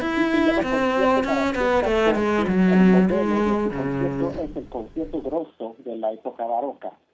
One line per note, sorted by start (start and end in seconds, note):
0.00 0.62 E4
0.62 1.23 C4
1.23 1.54 C#4
1.55 1.84 B3
1.84 2.15 A3
2.15 2.45 G#3
2.47 3.09 F#3
3.10 3.70 G#3
3.70 4.32 C#3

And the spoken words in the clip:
y se llama concierto para orquesta porque el modelo de este concierto es el concierto grosso de la época barroca.